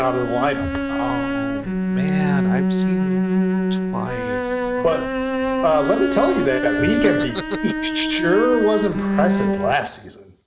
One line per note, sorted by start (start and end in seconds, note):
0.00 1.62 C#4
1.65 4.06 F#3
4.06 4.87 B3
4.88 5.69 C4
5.69 6.49 C#4
6.49 7.28 D4
7.28 8.90 D#4
8.93 9.73 G3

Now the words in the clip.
out of the lineup. Oh man, I've seen him twice. Oh. But uh, let me tell you that league MVP sure was impressive last season.